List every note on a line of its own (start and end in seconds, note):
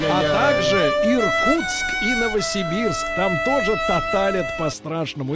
0.00 1.18 D5
1.18 1.57 E5
1.57 2.36 F#5
2.38 4.73 E5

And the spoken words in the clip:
А также Иркутск и Новосибирск. Там тоже тоталят по-страшному.